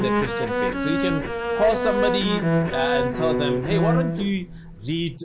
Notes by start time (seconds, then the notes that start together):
0.00 G#3
0.25 A#3
0.47 B3
0.72 C#4
1.25 A#3
1.72 B3
2.23 G#3
2.42 E3
2.70 B3
3.13 B2
3.69 E3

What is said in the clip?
the Christian faith. So you can call somebody uh, and tell them, "Hey, why don't you read